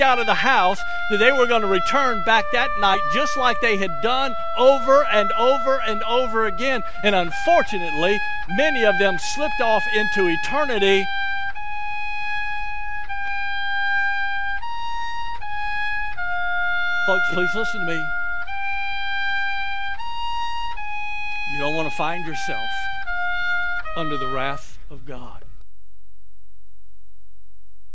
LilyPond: \new Staff \with { instrumentName = "oboe" } { \time 4/4 \tempo 4 = 78 g''4 f''4 e''4 d''4~ | d''4 e''2.~ | e''4 f''8 g''8 gis''4 g''4 | gis''2 g''4 gis''4~ |
gis''4 g''2 ais''4 | gis''4 f''2. | g''2 ais''4 gis''4~ | gis''4 g''4 f''4 dis''4 | }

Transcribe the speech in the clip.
out of the house that they were going to return back that night just like they had done over and over and over again. And unfortunately, many of them slipped off into eternity. Folks, please listen to me. You don't want to find yourself under the wrath of God.